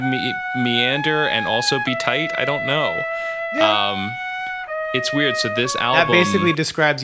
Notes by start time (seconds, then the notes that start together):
0.00 F#5
0.93 G#5
1.86 E5
3.72 F#5
4.67 D#5
5.63 C#5